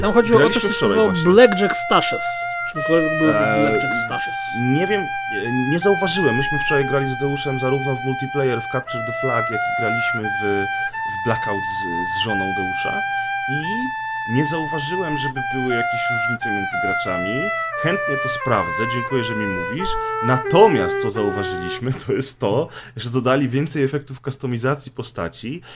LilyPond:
\new Staff \with { instrumentName = "trumpet" } { \time 4/4 \tempo 4 = 88 ais'2 f''2 | dis''4 f''4 g''2 | gis''8 g''8 gis''4 g''2~ | g''4 e''4 f''4 g''4 |
a''2 g''2 | a''2~ a''8 g''8 f''4 | g''8 f''8 e''4 d''4 c''4 | b'4 a'4 g'4 fis'4 | }